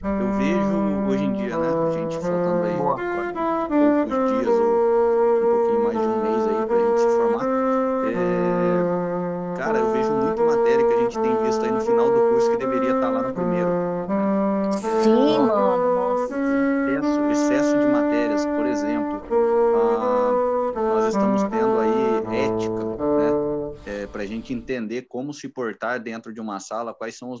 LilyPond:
\new Staff \with { instrumentName = "bassoon" } { \time 4/4 \tempo 4 = 81 g2 e4 f4 | f'8 e'8 d'8 c'8 ais2 | a4 ais4 c'4 f4~ | f4 a4 ais4 a4 |
ais4 c'4 f4 g4 | a4 b4 cis'4 d'4~ | d'2 ais4 b4 | a8 g8 a4 a,4 d4 | }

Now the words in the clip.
Eu vejo hoje em dia, né, a gente faltando aí Boa. 40 e poucos dias ou um pouquinho mais de um mês aí para a gente se formar. É... Cara, eu vejo muita matéria que a gente tem visto aí no final do curso que deveria estar tá lá no primeiro, né? É, Sim, mano, nossa. Excesso, excesso de matérias, por exemplo, nós estamos tendo aí ética, né? É, para a gente entender como se portar dentro de uma sala, quais são os